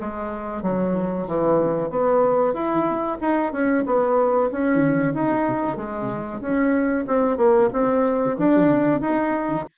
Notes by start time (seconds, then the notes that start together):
0.00 G#3
0.62 F#3
1.27 E3
1.90 B3
2.53 E4
3.21 D#4
3.52 C#4
3.86 B3
4.51 C#4
5.13 D#4
5.76 G#3
6.40 C#4
7.07 C4
7.37 A#3
7.72 C4
8.38 D4
9.01 D#4